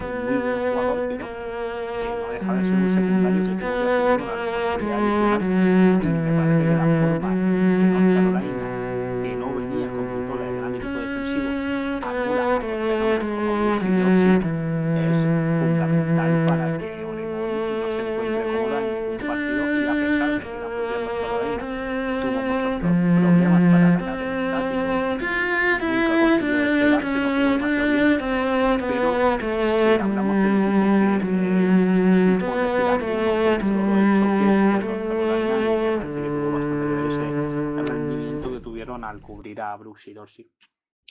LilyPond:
\new Staff \with { instrumentName = "cello" } { \time 4/4 \tempo 4 = 50 b4 ais4 fis4 b8 ais8 | gis8 fis8 e4 fis4 b,4~ | b,4 cis'4 b8 a8 gis8 fis8 | e2 a2 |
d'4 ais4 c'4 f4 | c'4 f'8 e'8 d'8 cis'8 d'8 c'8 | b8 a8 g4 fis4 b8 a8 | g4 a4 d2 | }